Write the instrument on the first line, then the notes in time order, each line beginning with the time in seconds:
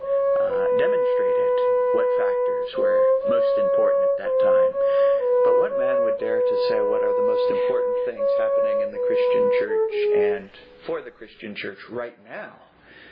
horn
0.00 C#5
0.49 B4
2.73 C5
3.20 C#5
4.22 C5
4.72 C#5
5.19 B4
5.68 C#5
6.18 B4
8.15 C#5
8.93 B4
9.67 A4
9.89 G#4